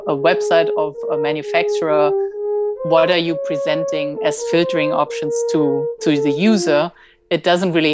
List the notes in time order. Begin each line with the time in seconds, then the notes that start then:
0.00 G#4
0.94 A#4
1.40 G#4
1.85 G4
2.30 G#4
2.76 C5
3.24 C#5
4.14 A4
4.37 A#4
4.59 C5
5.06 A#4
5.98 A4
6.43 F4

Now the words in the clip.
a website of a manufacturer, what are you presenting as filtering options to, to the user? It doesn't really